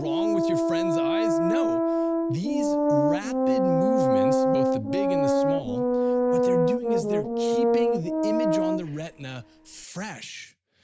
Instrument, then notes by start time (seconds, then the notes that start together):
horn
0.00 E4
2.43 D4
3.22 C4
4.82 C#4
5.65 B3
6.81 A#3
7.01 G#3
7.22 A#3
8.02 D#4